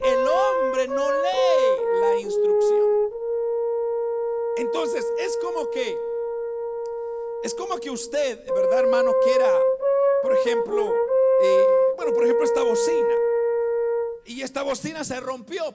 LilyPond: \new Staff \with { instrumentName = "horn" } { \time 4/4 \tempo 4 = 135 c''2 cis''4 c''4 | ais'4 gis'2 ais'4~ | ais'1~ | ais'1~ |
ais'2. c''4~ | c''2 cis''4 c''8 ais'8 | gis'8 ais'8 c''2 ais'4~ | ais'1 | }